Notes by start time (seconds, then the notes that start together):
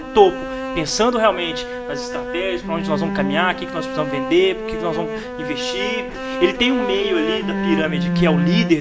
0.00 C4
0.88 B3
2.62 G3
3.52 C4
4.36 A3
5.22 B3
6.14 C4
6.55 B3
6.98 A3
7.41 G3
7.85 F3